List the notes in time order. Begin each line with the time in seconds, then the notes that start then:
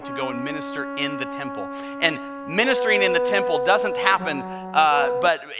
0.00 C#4
2.65 B3
4.18 F#3
4.89 B3